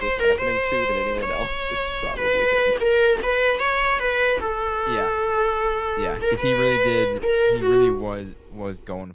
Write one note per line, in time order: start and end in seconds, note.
0.00 0.19 C5
0.19 0.38 A#4
0.38 1.18 C5
1.22 2.17 C#5
2.17 2.77 B4
2.80 3.20 A#4
3.22 3.59 B4
3.59 3.99 C#5
3.99 4.39 B4
4.39 6.19 A4
6.21 6.37 A#4
6.37 7.17 B4
7.22 7.61 A#4
7.61 8.01 F#4